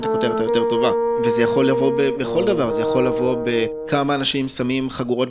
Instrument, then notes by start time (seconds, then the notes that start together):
bassoon
0.00 A3
0.44 A#3
2.21 A#2
2.64 D#3